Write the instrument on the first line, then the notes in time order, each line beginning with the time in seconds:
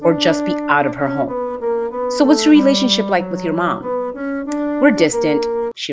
bassoon
0.00 D4
0.95 C#4
1.26 B3
1.60 A#3
1.90 B3
2.22 A3
2.52 G3
3.17 F#3
3.81 B3
4.13 C#4
4.45 D4
5.12 A#3